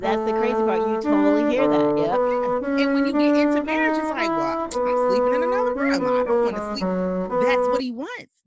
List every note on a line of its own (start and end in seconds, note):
0.02 1.03 A3
1.03 1.55 D4
1.56 2.08 D3
2.09 2.61 B3
2.61 3.11 C#4
3.11 3.64 D4
3.66 4.16 D#4
4.16 4.68 E4
4.72 5.74 B3
5.74 5.98 C#4
5.98 6.24 B3
6.26 6.50 A#3
6.50 6.76 G#3
6.79 7.29 F#3
7.29 7.80 B3